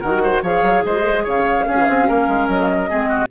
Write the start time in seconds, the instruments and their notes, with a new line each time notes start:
0.00 bassoon D#3, clarinet F#4, oboe A#4, flute F#5
0.23 oboe C5
0.42 bassoon F3, clarinet G#4, oboe C#5, flute F5
0.62 bassoon F#3
0.85 bassoon G#3, oboe C5, flute D#5
1.23 bassoon C#3, oboe C#5, flute F5
1.66 clarinet C#4, bassoon C#4, oboe G#4
1.88 bassoon C4
2.07 bassoon A#3, oboe A#4
2.27 bassoon G#3
2.48 bassoon F#3, flute D#5
2.88 bassoon G#3, clarinet C4, oboe G#4
3.09 oboe F#4